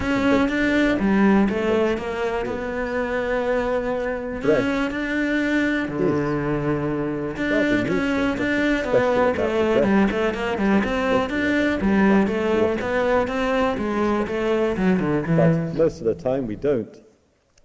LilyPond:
\new Staff \with { instrumentName = "cello" } { \time 4/4 \tempo 4 = 122 cis'4 d'4 g4 a4 | ais4 b2.~ | b4 cis'4 d'2 | d2. d'4 |
cis'4 d'4 b4 a4 | g8 a8 ais8 g8 c'4 d'4 | g4 a4 b4 c'4 | gis4 a4 fis8 d8 e4 | }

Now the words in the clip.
conventional life, conventional experience. Breath is rather neutral, nothing special about the breath until, of course, we have our head in a bucket of water, becomes particularly special. But most of the time we don't.